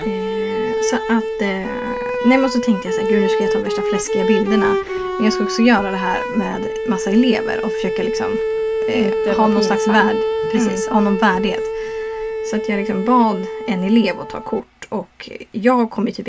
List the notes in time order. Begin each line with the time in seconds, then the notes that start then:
0.00 A4
1.63 B4
2.85 A4
3.65 G#4
4.07 A4
4.45 G4
4.87 F#4
5.70 B4
6.52 A4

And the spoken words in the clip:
Eh, så att... Eh, nej men så tänkte jag så här, gud nu ska jag ta värsta fläskiga bilderna. Men jag ska också göra det här med massa elever och försöka liksom eh, ha någon slags värd, precis, ha någon värdighet. Så att jag liksom bad en elev att ta kort och jag kom ju typ